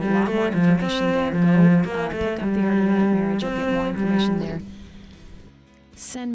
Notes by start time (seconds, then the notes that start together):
0.00 G3
0.26 A3
0.53 F3
0.81 C4
1.32 F3
1.84 A#3
2.11 A3
2.41 G3
3.41 C4
3.95 G3